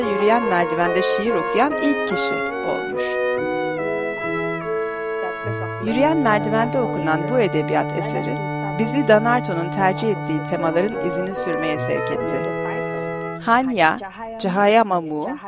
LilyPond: <<
  \new Staff \with { instrumentName = "trumpet" } { \time 4/4 \tempo 4 = 143 cis''2 dis''4 cis''4 | dis''4 f''4 fis''4 dis''4 | fis''4 e''2 cis''4~ | cis''2 fis''2~ |
fis''1~ | fis''1~ | fis''2. d''4 | dis''4 e''2. | }
  \new Staff \with { instrumentName = "horn" } { \time 4/4 gis'4 ais'4 c''4 ais'4 | gis'2 fis'2~ | fis'4 e'4 gis'4 a'4~ | a'1~ |
a'1~ | a'1~ | a'4. b'8 cis''4 b'4~ | b'1 | }
  \new Staff \with { instrumentName = "trombone" } { \time 4/4 f'2 fis'4 f'4 | dis'4 cis'2 b4~ | b2 e'2~ | e'2 d'2~ |
d'1~ | d'1~ | d'2 cis'4 fis'4~ | fis'8 a'8 gis'2. | }
  \new Staff \with { instrumentName = "tuba" } { \time 4/4 cis'4 ais4 a4 ais4 | c'4 cis'4 ais4 b4 | dis4 gis4 e4 a4~ | a4 a,4 d2~ |
d1~ | d1~ | d4 d'4 ais4 b4 | b,4 e2. | }
>>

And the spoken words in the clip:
yürüyen merdivende şiir okuyan ilk kişi olmuş. Yürüyen merdivende okunan bu edebiyat eseri bizi Danarto'nun tercih ettiği temaların izini sürmeye sevk etti. Hanya Cahayamamu,